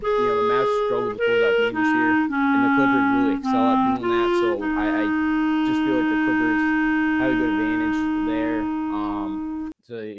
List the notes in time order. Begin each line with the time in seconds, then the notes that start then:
0.02 G#4
1.18 A#4
1.72 D#4
2.28 C#4
3.41 C4
4.00 F4
4.57 D#4